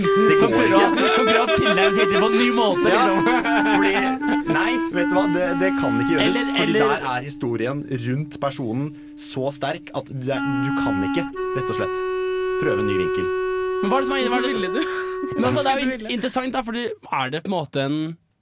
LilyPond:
\new Staff \with { instrumentName = "clarinet" } { \time 4/4 \tempo 4 = 122 g'4 e'4 a'4 g'4~ | g'4. f'8 e'4 d'4 | c'8 d'8 e'4 d'4 cis'4~ | cis'2 d'2~ |
d'1~ | d'4 cis'2 fis'4~ | fis'1~ | fis'1 | }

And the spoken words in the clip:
Det Som går prøver, å, ikke. som prøver å tilnærme seg Hitler på en ny måte, Ja, liksom. fordi, nei, vet du hva, det, det kan ikke gjøres. Eller- fordi eller- der er historien rundt personen så sterk at du, du kan ikke, rett og slett, prøve en ny vinkel. Men hva er det som er, Hvorfor ville du? Men altså, det er jo interessant, da, fordi er det på en måte en